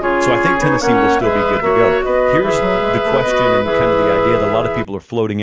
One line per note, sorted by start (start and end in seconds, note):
0.00 0.40 C#3
0.00 0.59 F4
0.00 0.82 G#4
0.00 0.81 C#5
0.43 0.58 C#4
0.58 0.79 B3
0.58 0.79 D#4
0.80 1.21 A#3
0.80 1.20 C#4
0.80 1.22 C#5
0.80 1.20 F#5
1.20 1.61 G#3
1.20 1.60 G#4
1.20 1.62 B4
1.20 2.00 E5
1.60 2.01 A#3
1.60 2.41 F#4
1.60 2.04 C#5
2.02 2.41 B3
2.02 4.85 B4
2.02 2.42 D#5
2.41 2.61 E3
2.41 3.23 G#4
2.41 3.22 E5
2.61 2.81 F#3
2.81 3.01 G#3
3.04 3.23 A3
3.22 3.63 B3
3.22 3.63 F#4
3.22 3.62 D#5
3.63 4.85 E3
3.63 4.84 G#4
3.63 4.84 E5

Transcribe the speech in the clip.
So I think Tennessee will still be good to go. Here's the question and kind of the idea that a lot of people are floating